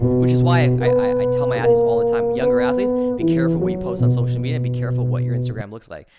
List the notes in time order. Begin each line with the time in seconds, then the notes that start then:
0.00 B2
0.80 B3
1.60 A#3
2.39 B3
3.19 E3
3.60 F#3
3.99 B2